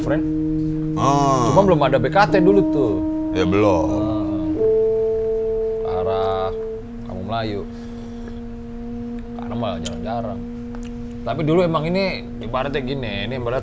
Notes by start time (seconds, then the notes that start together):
0.00 D#3
2.27 D#4
4.57 A3
6.79 A#3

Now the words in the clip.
friend. Oh, Cuma belum ada BKT dulu tuh. ya belum. Heeh. Ke arah Kampung Melayu. Karena malah jarang-jarang. Tapi dulu emang ini ibaratnya gini, ini ibarat